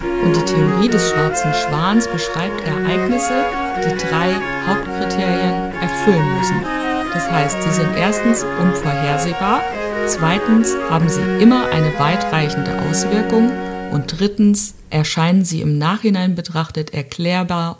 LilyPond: <<
  \new Staff \with { instrumentName = "flute" } { \time 4/4 \tempo 4 = 136 ais'2 dis''4 f''4 | cis''2~ cis''8 dis''8 f''4 | fis''4 gis''2 fis''4~ | fis''4 gis''4 ais''4 gis''8 fis''8 |
f''4 dis''2 cis''4 | f''4 fis''4 dis''4 cis''4~ | cis''2 dis''4 f''4 | fis''1 | }
  \new Staff \with { instrumentName = "viola" } { \time 4/4 f'4 fis'8 gis'8 ais'4 c''4 | ais'2~ ais'8 c''8 cis''4~ | cis''8 ais'8 b'8 cis''16 dis''16 cis''8 gis'8 ais'4~ | ais'4 cis''2 dis''4~ |
dis''8 cis''4. c''4 gis'4 | cis''2 c''8 ais'8 gis'4 | fis'8 gis'8 ais'4 b'2 | ais'1 | }
  \new Staff \with { instrumentName = "cello" } { \time 4/4 cis'2 fis'4 f'4~ | f'2 fis'4 gis'4 | cis'8 fis'4. f'4 cis'4~ | cis'4 f'4 fis'8 f'8 dis'4 |
f'8 gis'8 ais'8 dis'8 gis'8 fis'8 f'4 | gis'4 ais'4 gis'8 fis'8 f'8 dis'8 | cis'4 fis'2 gis'4 | cis'1 | }
  \new Staff \with { instrumentName = "cello" } { \time 4/4 ais8 gis8 fis4 f8 dis8 a4 | ais4. gis8 fis4 cis'8 b8 | ais8 fis8 cis'4 cis4 fis4~ | fis4 cis4 fis4 c'4 |
cis'4 fis4 gis4 cis4 | cis'8 c'8 ais4 gis4 cis'8 b8 | ais4 fis4 b4 gis4 | fis1 | }
>>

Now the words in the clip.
Und die Theorie des schwarzen Schwans beschreibt Ereignisse, die drei Hauptkriterien erfüllen müssen. Das heißt, sie sind erstens unvorhersehbar, zweitens haben sie immer eine weitreichende Auswirkung und drittens erscheinen sie im Nachhinein betrachtet erklärbar